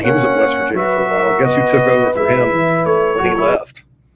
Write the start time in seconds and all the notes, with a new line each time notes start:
0.00 A#3 C#4 C#5 F#5
0.72 F#3 F#4 B4 E5
1.08 A#4
1.43 B3 B4 D#5
2.14 G#3 E4 E5
2.50 E3
2.85 A3 C#5
3.17 F#3 F#4 A4
3.36 E4 G#4